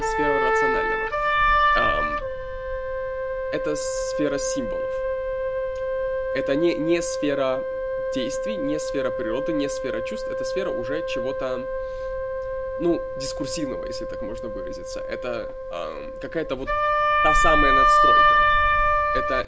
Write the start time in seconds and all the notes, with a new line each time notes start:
0.00 A4
1.11 D5
2.21 C5
16.66 D5